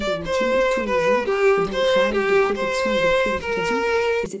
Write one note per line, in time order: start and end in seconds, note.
0.00 0.21 D5
0.25 0.86 C5
0.86 1.25 B4
1.25 1.68 G4
1.72 2.12 C5
2.12 2.54 G4
2.55 3.40 C5
3.40 4.25 A#4